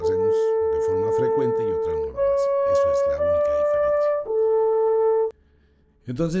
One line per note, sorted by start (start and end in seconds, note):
0.00 2.14 A4
2.14 3.18 C#5
3.18 4.25 D5
4.26 5.31 A4